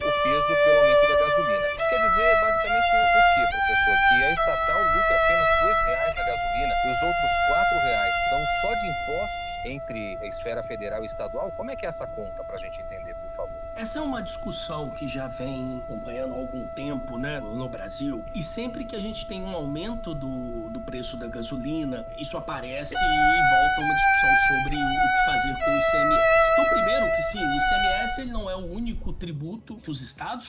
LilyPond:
\new Staff \with { instrumentName = "violin" } { \time 4/4 \tempo 4 = 68 d''2 e''4 f''4 | g''4 e''2 f''4~ | f''2. e''4~ | e''1~ |
e''1~ | e''1~ | e''2 fis''4 g''4 | fis''4 e''2 fis''4 | }